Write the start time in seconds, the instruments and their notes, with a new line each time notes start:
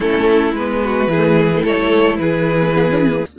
0.00 cello A3, viola C#4, violin E4 A4
0.52 cello G#3, viola B3, violin B4
0.83 violin F#4
1.07 cello E3, viola E4, violin G#4
1.63 cello A3, violin A4 C#5
2.16 cello E3, violin G#4 B4